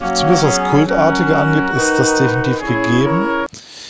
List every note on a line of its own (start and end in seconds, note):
0.00 1.74 F#3
0.00 0.42 A#3
0.00 0.86 C#4
0.00 0.43 F#4
0.42 0.85 B3
0.42 0.86 G#4
0.86 1.73 C#4
0.86 2.58 F#4
0.86 1.74 A#4
1.74 2.61 D#3
1.74 2.62 D#4
1.74 2.61 B4
2.58 3.46 C#3
2.58 3.46 E4
2.58 3.02 G#4
2.58 3.46 C#5
3.04 3.46 A#4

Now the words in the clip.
zumindest was Kultartige angeht, ist das definitiv gegeben.